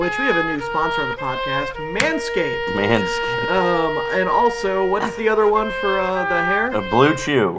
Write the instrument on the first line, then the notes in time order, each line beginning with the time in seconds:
oboe
0.00 G#4
0.59 A#4
1.17 C5
1.74 A#4
5.54 C5
6.14 G4
6.70 C5